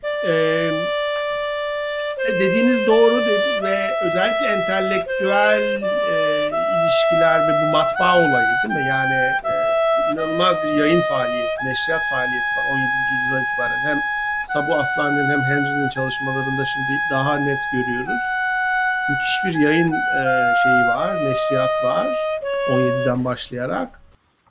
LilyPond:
\new Staff \with { instrumentName = "clarinet" } { \time 4/4 \tempo 4 = 83 d''2. c''4 | d''4 e''2 c''4 | d''4 e''2 fis''4 | g''4 e''4 dis''2 |
gis''1 | fis''2 gis''2~ | gis''4 fis''2 gis''8 fis''8 | f''4 dis''2 cis''4 | }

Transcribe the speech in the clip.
e, e, dediğiniz doğru dedi ve özellikle entelektüel e, ilişkiler ve bu matbaa olayı değil mi? Yani e, inanılmaz bir yayın faaliyeti, neşriyat faaliyeti var 17. yüzyıldan itibaren. Hem Sabu Aslan'ın hem Henry'nin çalışmalarında şimdi daha net görüyoruz. Müthiş bir yayın e, şeyi var, neşriyat var 17'den başlayarak.